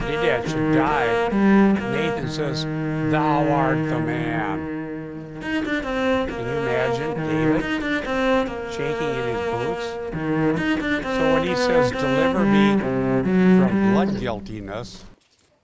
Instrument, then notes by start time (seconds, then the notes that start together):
cello
0.00 A#3
0.46 D#3
0.87 A#3
1.31 G3
1.79 A#3
2.22 D#3
5.41 D#4
5.65 D4
5.83 C4
6.29 A#3
7.16 D#3
7.60 D#4
7.81 D4
8.05 C4
8.47 A#3
10.13 D#3
10.57 D#4
10.80 D4
11.03 C4
11.46 B3
11.93 C4
12.35 G3
12.82 C3
13.24 F#3
13.70 G3